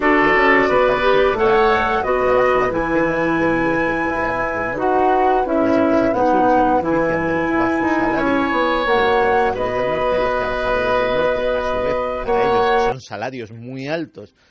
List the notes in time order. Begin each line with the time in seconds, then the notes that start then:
0.00 D4 F#4 A4 D5
0.36 C#4
0.68 B3 B4
1.01 G4
1.33 A3 A4 C#5 F#5
2.02 B3 F#4 B4 D#5
2.70 E3 E4 G#5
4.08 E4
4.75 D#4 F#4 F#5
5.45 C#4 E4 E5
6.13 B3 D#4 F#5
6.81 E3 E4 G#5
7.48 E4
7.81 D#4
8.16 C#4 C#5
8.51 B3
8.85 A#3 F#4 F#5
9.54 B3 B4 D#5
12.25 A#3 C#5 F#5